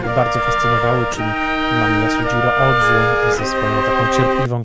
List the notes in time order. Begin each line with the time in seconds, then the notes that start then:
0.00 A#3 A#4 D5 F5
1.15 D#4 D#5 G5
2.23 A#3 D5 F5
2.81 G#4
3.36 C4 G4 C5 D#5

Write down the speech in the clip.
go bardzo fascynowały, czyli filmami Yasujiro Odzu ze swoją taką cierpliwą